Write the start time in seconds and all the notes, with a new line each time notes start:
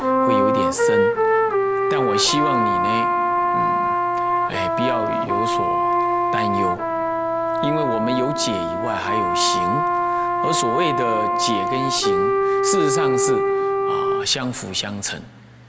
0.00 C4
0.77 A#4
1.15 A4
1.51 G4
2.27 F4
4.53 E4
5.28 F4
6.78 E4
9.03 F4
12.01 G4